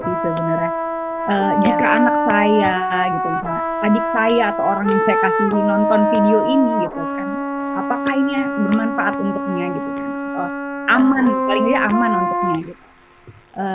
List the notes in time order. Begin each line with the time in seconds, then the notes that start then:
0.00 E4
1.39 D4
2.74 F#4
3.45 E4
4.83 A4
5.51 D#4
6.90 C#4
11.24 C4
11.90 F4